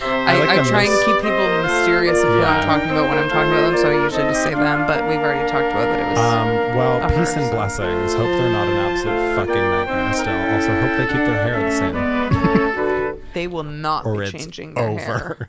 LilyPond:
<<
  \new Staff \with { instrumentName = "trumpet" } { \time 4/4 \tempo 4 = 146 e''2 d''4 dis''4 | f''4 d''4 g''2 | f''8 dis''8 d''4 dis''4 f''4~ | f''1~ |
f''1 | a''2 f''4 g''4~ | g''2. fis''4 | e''4 d''4 cis''4 b'4 | }
  \new Staff \with { instrumentName = "oboe" } { \time 4/4 c''2 d''4 c''4~ | c''4 ais'2 c''4~ | c''4. ais'8 a'8 g'8 f'4 | ais'1~ |
ais'2. c''4~ | c''2. d''4 | c''8. ais'16 a'2.~ | a'4 b'4 a'2 | }
  \new Staff \with { instrumentName = "viola" } { \time 4/4 g'1 | f'2 dis'2 | f'2 dis'4 d'4~ | d'1~ |
d'2. f'4~ | f'1 | dis'4 e'2 d'4 | cis'4 b4 cis'4 fis'4 | }
  \new Staff \with { instrumentName = "bassoon" } { \time 4/4 c4 c'4 b4 c'8 ais8 | a4 ais4 dis'8 d'8 c'8 ais8 | a4 ais4 c'4 d'4 | ais1~ |
ais2. a4 | f2 a4 ais4 | c'4 cis'2 d'4 | a4 gis4 a4 d4 | }
>>